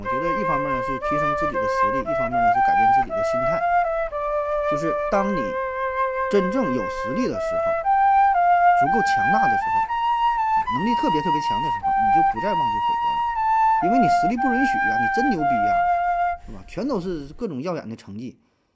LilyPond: \new Staff \with { instrumentName = "flute" } { \time 4/4 \tempo 4 = 117 c''2 d''4 c''4 | e''8 f''8 g''4 e''4 f''8 e''8 | d''2 c''2~ | c''2~ c''16 e''4 g''8.~ |
g''16 f''4 g''4. a''8 ais''8.~ | ais''16 a''8 b''16 ais''2 g''4 | ais''2 a''4 f''4 | g''2 f''2 | }